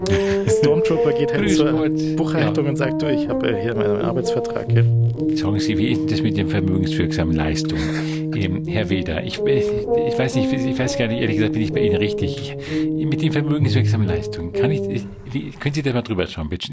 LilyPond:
\new Staff \with { instrumentName = "tuba" } { \time 4/4 \tempo 4 = 128 g4 a4 ais4 dis4~ | dis2 dis'8 d'8 c'8 ais8 | gis8 f8 ais4 ais,4 dis4~ | dis1~ |
dis2~ dis8 f8 fis4 | gis4 ais4 c'4 cis'4 | dis4 gis4 cis4 dis4~ | dis4 gis,4 gis4 g4 | }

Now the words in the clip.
Stormtrooper geht halt zur. Buchhaltung ja. und sagt, du, ich habe äh, hier meinen Arbeitsvertrag hier. Sagen Sie, wie ist denn das mit den vermögenswirksamen Leistungen? ähm, Herr Weder, ich, ich weiß nicht, ich weiß gar nicht, ehrlich gesagt, bin ich bei Ihnen richtig. Ich, mit den vermögenswirksamen Leistungen, kann ich, wie, können Sie da mal drüber schauen, bitte?